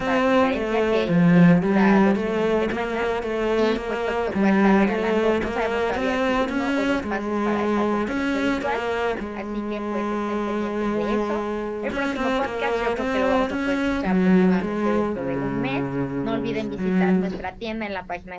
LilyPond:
\new Staff \with { instrumentName = "cello" } { \time 4/4 \tempo 4 = 111 c'4 a4 f4 g4 | a4 ais4 a4 ais4 | g4 a4 ais4 c'4 | cis'4 gis2 cis'4 |
ais4 gis2.~ | gis2 cis'8 c'8 ais4 | c'4 cis'4 fis4 gis4 | cis2. fis4 | }